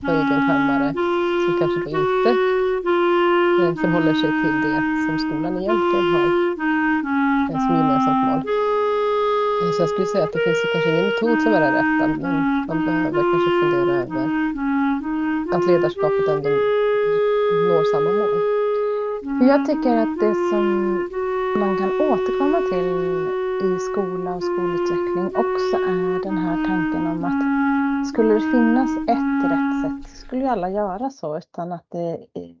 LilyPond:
\new Staff \with { instrumentName = "clarinet" } { \time 4/4 \tempo 4 = 64 cis'4 f'4 fis'4 f'4 | dis'2 f'4 dis'8 cis'8 | c'4 gis'2 ais'4 | dis'4 cis'8 dis'8 f'4 dis'8 cis'8 |
dis'8 f'8 g'8 gis'2~ gis'8~ | gis'8 cis'8 dis'8 f'4 fis'4.~ | fis'2 f'4 fis'4 | dis'4 cis'4 dis'4 cis'4 | }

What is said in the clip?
på egen kammare som kanske då inte eh, förhåller sig till det som skolan egentligen har eh, som gemensamt mål. Eh, så jag skulle säga att det finns ju kanske ingen metod som är den rätta men man behöver kanske fundera över att ledarskapet ändå når samma mål. För jag tycker att det som man kan återkomma till i skola och skolutveckling också är den här tanken om att skulle det finnas ett rätt sätt så skulle ju alla göra så utan att det